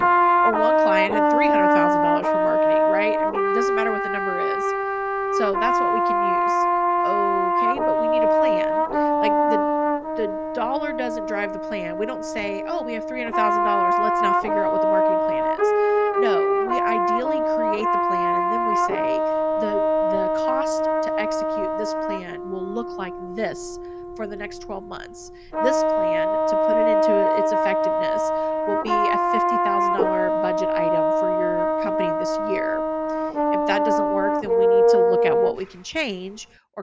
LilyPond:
\new Staff \with { instrumentName = "trombone" } { \time 4/4 \tempo 4 = 54 f'8 dis'8 d'4 dis'4 g'4~ | g'4 f'2 dis'4 | d'4 dis'2. | f'4 dis'4 gis'8 g'8 f'8 dis'8 |
f'4 dis'2. | f'2. dis'4~ | dis'2 f'4 dis'4~ | dis'2 d'4 ais4 | }